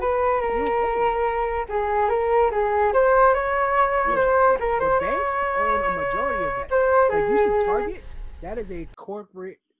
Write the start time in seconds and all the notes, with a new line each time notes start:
0.00 B4
0.40 A#4
1.68 G#4
2.09 A#4
2.51 G#4
2.93 C5
3.34 C#5
4.16 C5
4.59 A#4
4.79 C5
4.99 C#5
6.70 C5
7.09 G#4